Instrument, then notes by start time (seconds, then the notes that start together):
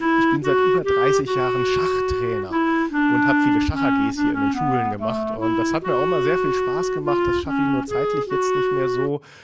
clarinet
0.00 E4
0.41 F#4
0.82 G4
1.23 F#4
2.48 E4
2.90 D4
3.71 C#4
4.13 D4
4.33 C#4
4.53 B3
4.98 A3
5.38 E4
5.81 F#4
7.02 F4
7.43 C#4
7.87 G#4
8.26 F#4